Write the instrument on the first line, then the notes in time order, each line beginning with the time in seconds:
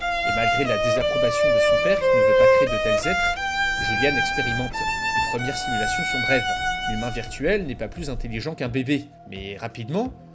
violin
0.00 F5
0.65 D#5
1.00 D5
2.00 C5
2.66 D#5
3.02 F5
3.36 G5
4.73 A5
5.38 F#5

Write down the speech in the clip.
et malgré la désapprobation de son père qui ne veut pas créer de tels êtres, Julian expérimente. Les premières simulations sont brèves. L'humain virtuel n'est pas plus intelligent qu'un bébé, mais rapidement,